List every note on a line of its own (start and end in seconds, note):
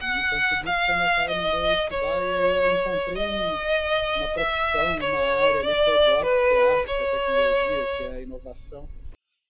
0.00 0.62 F#5
0.65 1.27 F5
1.27 1.89 D#5
1.90 3.15 C#5
3.15 4.36 D#5
4.36 4.99 E5
5.00 5.62 C#5
5.62 6.22 D5
6.22 6.85 B4
6.87 8.12 C#5